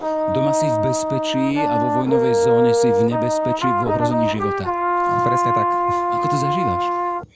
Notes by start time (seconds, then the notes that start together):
0.00 D#4
1.54 D4
2.07 A#3
3.10 D#4
3.60 F4
3.87 D#4
3.99 D4
4.09 D#4
4.39 G4
4.65 F4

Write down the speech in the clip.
Doma si v bezpečí a vo vojnovej zóne si v nebezpečí, v ohrození života. A presne tak. Ako to zažívaš?